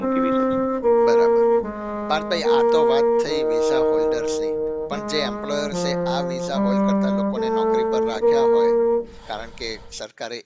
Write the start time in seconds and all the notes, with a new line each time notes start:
0.00 C4
0.81 A#3
1.61 G#3
2.42 A#3
3.26 D#3
4.90 G#3
5.70 F3
6.52 G3
7.34 A3
8.20 A#3